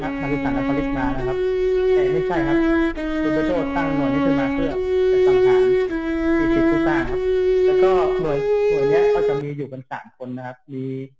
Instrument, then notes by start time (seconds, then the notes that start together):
viola
0.00 C#4
1.19 F#4
2.34 E4
2.96 D#4
3.53 C#4
4.71 F#4
5.89 E4
7.06 F#4
8.25 G#4